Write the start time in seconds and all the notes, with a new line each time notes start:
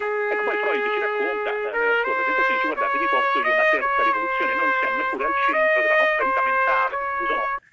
0.00 G#4
1.72 A#4
2.03 C5
2.76 C#5
3.43 D#5
3.80 C#5
4.13 C5
5.19 C#5
5.52 D#5
6.20 C5
6.91 C#5